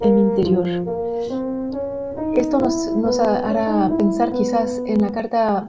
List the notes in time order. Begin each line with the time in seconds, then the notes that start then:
0.00 A#3
0.44 F3
0.86 A#3
1.29 C4
1.72 C#4
2.16 D#4
2.60 E4
3.05 B3
3.46 C#4
3.66 D#4
3.89 E4
4.31 B3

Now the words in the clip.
en mi interior. Esto nos, hará pensar quizás en la carta